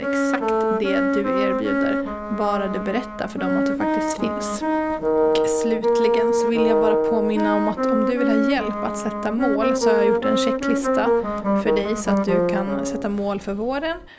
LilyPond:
\new Staff \with { instrumentName = "bassoon" } { \time 4/4 \tempo 4 = 147 cis'4 a4 cis'4 c'4 | cis'4 gis2.~ | gis16 cis'4 dis'4 gis4 dis'8.~ | dis'16 dis2 ais4.~ ais16 |
dis2 dis'4 c'4 | cis'4 gis2 cis'8 c'8 | ais4 c'4 cis'8 c'8 ais8 gis8 | g8 dis8 gis8 g8 f4 cis4 | }